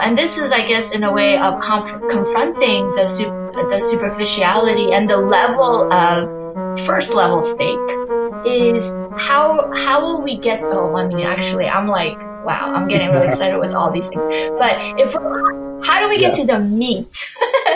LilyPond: \new Staff \with { instrumentName = "bassoon" } { \time 4/4 \tempo 4 = 119 gis2 cis'4 gis4 | ais4 b4 fis4 b8 ais8 | gis4 ais4 b4 e4~ | e4 fis4 ais4 b4 |
ais8 gis8 fis4 gis4 cis4~ | cis4 dis4 f8 fis8 gis4~ | gis4 cis'4 cis4 fis4 | dis4 gis4 cis2 | }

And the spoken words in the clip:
and this is, I guess, in a way of conf- confronting the, su- the superficiality and the level of first level stake is how how will we get oh i mean actually i'm like wow i'm getting really excited with all these things but if how do we get yeah. to the meat